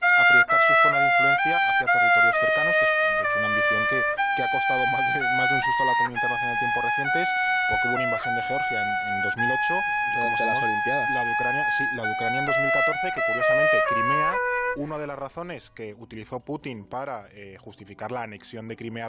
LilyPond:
\new Staff \with { instrumentName = "trumpet" } { \time 4/4 \tempo 4 = 130 f''4 e''4 f''4 g''4 | f''4 dis''2 d''4~ | d''4 g''2~ g''16 fis''8.~ | fis''16 ais''4 gis''2 fis''8.~ |
fis''4~ fis''16 e''8 fis''2~ fis''16~ | fis''16 gis''2.~ gis''8.~ | gis''2 fis''4 e''4 | fis''8 e''8 dis''4 cis''4 b'4 | }